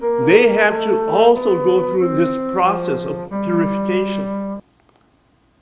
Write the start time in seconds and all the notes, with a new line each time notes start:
0.00 A#3
0.66 A3
1.32 B3
1.98 C4
2.62 F3
3.30 G3